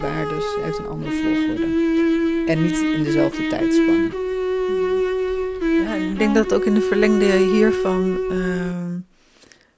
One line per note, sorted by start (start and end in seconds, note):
0.00 1.02 G#4
1.05 1.55 D#4
1.55 2.55 E4
2.55 3.06 D#4
3.06 3.32 E4
3.32 3.58 D#4
3.58 4.10 E4
4.12 5.61 F#4
5.61 5.86 E4
5.87 6.13 D#4
6.17 6.42 C#4
6.42 8.72 F#4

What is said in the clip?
waarden heeft een andere volgorde. En niet in dezelfde tijdspannen. Ja, ik denk dat ook in de verlengde hiervan. Uh eh,